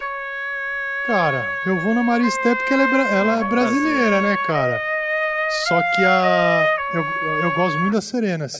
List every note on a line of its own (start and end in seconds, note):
0.00 2.23 C#5
2.23 3.36 C5
3.39 4.52 C#5
4.53 5.64 D#5
5.64 6.21 F5
6.22 6.77 D#5
6.77 7.90 C#5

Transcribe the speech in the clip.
Cara, eu vou na Maria Esté porque ela é, bra- ela Ah, é é brasileira, Brasil, né, cara? Só que a. Eu, eu gosto muito da Serena, A assim.